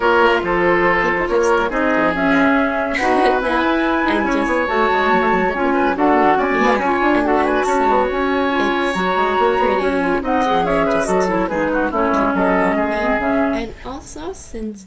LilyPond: <<
  \new Staff \with { instrumentName = "flute" } { \time 4/4 \tempo 4 = 141 cis''4 c''2 cis''4 | dis''4 e''2 fis''4 | gis''2. a''4~ | a''4 gis''4 fis''4 gis''4~ |
gis''4 fis''8 gis''8 a''4 gis''4~ | gis''4 ais''2 gis''4 | fis''4 e''4 dis''8 cis''8 b'4 | cis''4 dis''2 e''4 | }
  \new Staff \with { instrumentName = "oboe" } { \time 4/4 ais'4 a'2 ais'4 | gis'2. b'4~ | b'2 cis''2~ | cis''4. b'8 a'4 d''4 |
cis''4 a'8 b'8 cis''2~ | cis''1 | dis''4 cis''8 b'8 a'4 gis'8 fis'8 | e'4 a'4 gis'2 | }
  \new Staff \with { instrumentName = "clarinet" } { \time 4/4 f'1 | dis'4 cis'2 fis'4 | e'2. fis'4~ | fis'4 f'4 fis'2 |
f'4 fis'2. | f'4 fis'2~ fis'8 f'8 | dis'8 gis'4. fis'8 e'8 dis'4 | cis'2~ cis'8 c'8 cis'4 | }
  \new Staff \with { instrumentName = "bassoon" } { \time 4/4 ais4 f2 ais4 | c'4 cis'2 dis'4 | e'4. dis'8 cis'8 b8 a8 gis8 | fis16 a16 fis8 cis'4 d'4 cis'8 b8 |
cis'8 d'4. cis'8 b8 cis'4~ | cis'4 fis8 gis8 ais8 b8 cis'4 | c'4 cis'4 fis4 gis4 | a8 gis8 fis4 gis4 cis4 | }
>>